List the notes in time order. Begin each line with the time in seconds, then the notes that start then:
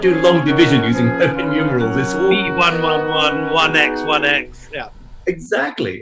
0.00 F3 C#4 G#4 C#5
0.46 D#3 F#4
0.90 F3 G#4 B4
1.34 C#3 F4
1.78 F#3 F#4 A#4
2.66 D#3 B3 B4
3.12 C#4
3.54 B2 D#4 G#4